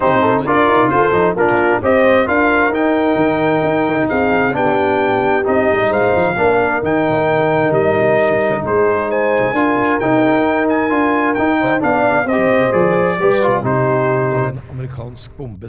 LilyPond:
<<
  \new Staff \with { instrumentName = "trumpet" } { \time 4/4 \tempo 4 = 132 c''4 d''4 c''4 ais'4 | dis''4 f''4 g''2~ | g''4 f''4 g''2 | dis''4 f''2 g''4~ |
g''4 dis''2 c''4 | gis''2 g''4. gis''8~ | gis''4 g''4 f''4 dis''4 | d''2 c''2 | }
  \new Staff \with { instrumentName = "horn" } { \time 4/4 g'8 a'8 ais'4 a'4 f'4 | c''4 ais'2.~ | ais'4 gis'4 g'2~ | g'4 c''4 ais'2~ |
ais'2. gis'4 | c''4 ais'2.~ | ais'4. c''8 d''4 c''4~ | c''4 b'4 g'2 | }
  \new Staff \with { instrumentName = "trombone" } { \time 4/4 dis'4 f'4. dis'8 d'4 | g'4 f'4 dis'2~ | dis'2 d'2 | dis'2 d'4 dis'4~ |
dis'1~ | dis'4 f'4 dis'2 | f'4 dis'4 d'4 g'4 | gis'4 g'8 f'8 dis'2 | }
  \new Staff \with { instrumentName = "tuba" } { \time 4/4 c'4 d'8 dis'8 f'8 f8 ais4 | c'4 d'4 dis'4 dis4 | dis'4 c'4 b2 | c'8 g8 gis8 f8 ais4 dis4~ |
dis4 g2 gis4~ | gis4 d'4 dis'2 | d'4 dis'4 b4 c'4 | f4 g4 c2 | }
>>